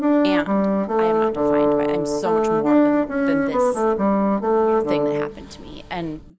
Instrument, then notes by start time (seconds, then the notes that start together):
bassoon
0.00 D4
0.46 G3
0.87 A3
1.34 D3
2.23 A3
2.63 D4
3.08 C#4
3.51 B3
3.73 A3
3.97 G3
4.40 A3
4.83 D3